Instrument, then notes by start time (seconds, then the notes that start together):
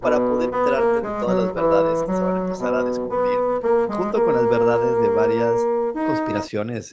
bassoon
0.02 B2
0.51 B3
0.76 A#3
1.02 G#3
1.26 F#3
1.55 E3
2.06 F#3
2.57 B2
3.09 B3
3.62 A#3
3.88 G#3
4.14 A#3
5.94 D#4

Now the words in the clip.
para poder enterarte de todas las verdades que se van a empezar a descubrir, junto con las verdades de varias conspiraciones